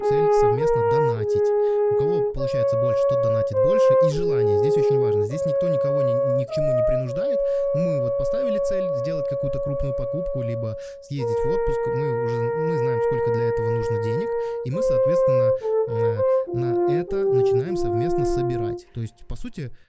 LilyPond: \new Staff \with { instrumentName = "horn" } { \time 4/4 \tempo 4 = 102 gis'4 ais'4 gis'2 | cis''2 c''4 gis'4~ | gis'4 cis''2 dis''4 | cis''1~ |
cis''2. ais'4~ | ais'1~ | ais'4 c''4. a'8 ais'8 c''8 | f'4 g'4 f'2 | }